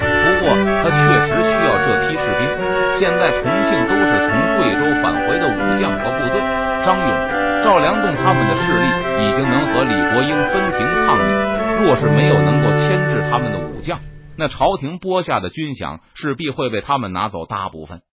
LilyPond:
<<
  \new Staff \with { instrumentName = "clarinet" } { \time 4/4 \tempo 4 = 140 d''4. e''8 fis''4 e''4 | fis''4 d''4 cis''4 d''4 | e''4 fis''4 e''4 fis''4 | g''4 f''8 e''2~ e''8~ |
e''4 f''4 e''8 f''8 g''4 | a''4 e''4 a''8 g''8 fis''4 | g''4 fis''4 e''2 | d''1 | }
  \new Staff \with { instrumentName = "oboe" } { \time 4/4 a'4 b'8 cis''8 d''4 cis''4~ | cis''4 b'4 ais'4 b'4 | a'1 | g'4 b'4 g'2~ |
g'2. c''4~ | c''2 f''8 a'4. | b'8 cis''8 d''4.~ d''16 b'16 cis''4 | a'1 | }
  \new Staff \with { instrumentName = "cello" } { \time 4/4 fis'4 g'4 a'4. g'8 | fis'1 | e'4 d'4 cis'4 d'4~ | d'2 c'2~ |
c'4 d'4 c'8 d'8 e'4 | f'4 g'4 e'4 d'4~ | d'8 e'8 fis'4 b'4 a'8 g'8 | fis'1 | }
  \new Staff \with { instrumentName = "double bass" } { \time 4/4 d'4 g4 d4 a4 | ais4 b4 fis4 b4 | cis'4 d'4 a4 d'4 | b4 g4 c'2~ |
c'4 b4 c'4 c4 | f4 c'4 cis'4 d'4 | b4. a8 g4 a4 | d1 | }
>>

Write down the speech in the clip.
不过他确实需要这批士兵。现在重庆都是从贵州返回的武将和部队，张勇、赵良栋他们的势力已经能和李国英分庭抗礼。若是没有能够牵制他们的武将，那朝廷拨下的军饷势必会被他们拿走大部分，